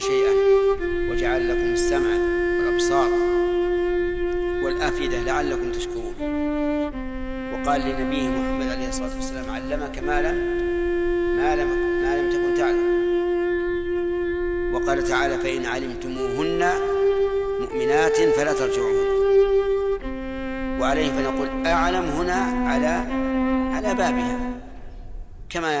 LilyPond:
\new Staff \with { instrumentName = "viola" } { \time 4/4 \tempo 4 = 78 g'4 f'2.~ | f'1 | d'4 c'2.~ | c'4 f'2.~ |
f'1~ | f'4 g'2 a'4 | g'2 c'2~ | c'4 b4 c'4 b4 | }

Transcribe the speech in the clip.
شيئا وجعل لكم السمع والأبصار والأفئدة لعلكم تشكرون. وقال لنبيه محمد عليه الصلاة والسلام علمك ما لم ما لم ما لم تكن تعلم. وقال تعالى فإن علمتموهن مؤمنات فلا ترجعوهن. وعليه فنقول أعلم هنا على على بابها. كما